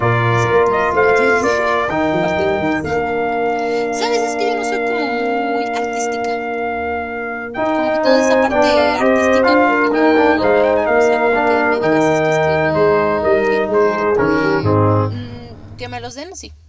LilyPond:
<<
  \new Staff \with { instrumentName = "trumpet" } { \time 4/4 \tempo 4 = 127 d''4. dis''8 f''4 d''4 | g''2 f''2~ | f''1~ | f''1 |
g''4 gis''4 g''8 f''8 dis''4 | f''4 g''4 f''8 g''16 gis''16 f''4~ | f''4 g''2 c''4 | dis''4 c''4 ais'4 gis'4 | }
  \new Staff \with { instrumentName = "horn" } { \time 4/4 ais'2 c''4 ais'4~ | ais'1~ | ais'1~ | ais'1~ |
ais'4 c''4 d''4 c''4~ | c''8 ais'4. c''4 ais'4~ | ais'2. gis'4 | ais'4 gis'4. g'8 dis'4 | }
  \new Staff \with { instrumentName = "trombone" } { \time 4/4 f'1 | dis'2 d'2~ | d'1~ | d'1 |
dis'2 d'4 g'4 | f'4 dis'8 d'8 dis'2 | d'4 dis'2.~ | dis'2 cis'4 c'4 | }
  \new Staff \with { instrumentName = "tuba" } { \time 4/4 ais,4 ais4 a4 ais4 | dis8 f8 g8 dis8 ais2~ | ais1~ | ais1 |
dis'4 c'4 b4 c'4 | d'4 dis'4 gis4 ais4~ | ais4 dis2 gis4 | g4 gis4 dis4 gis,4 | }
>>